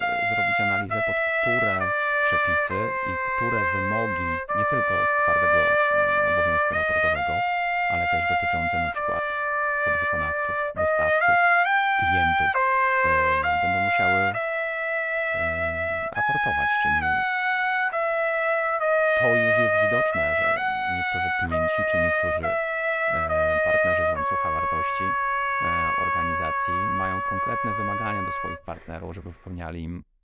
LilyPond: \new Staff \with { instrumentName = "trumpet" } { \time 4/4 \tempo 4 = 67 f''4 e''4 d''4 c''4~ | c''4 d''2~ d''8 dis''8 | f''2 d''2 | dis''8 f''8 g''4 c''4 f''4 |
e''2 gis''4 fis''4 | e''4 dis''4. e''8 fis''4 | dis''4 e''4 dis''4 cis''4~ | cis''1 | }